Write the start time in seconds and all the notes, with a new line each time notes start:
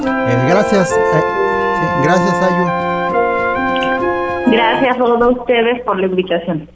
0.00 C4 E4 C5 G5
0.44 A#3
0.89 A3 F4 A5
1.33 G3 A#4
1.76 F3 C5
2.66 G5
3.11 A#3 F5
3.54 C4 G5
4.01 F4 G#5
4.43 D#4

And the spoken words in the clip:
Eh, gracias, eh, sí, gracias, Ayu. Gracias a todos ustedes por la invitación.